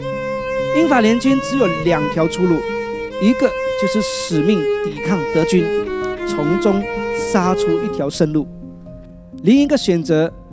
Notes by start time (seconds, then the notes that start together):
0.00 C5
1.24 C#5
1.85 B4
2.17 A#4
3.10 C5
4.30 G#4
4.95 A#4
5.57 G#4
5.86 F#4
6.18 F4
6.80 A#4
7.41 G#4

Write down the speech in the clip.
英法联军只有两条出路，一个就是死命抵抗德军，从中杀出一条生路；另一个选择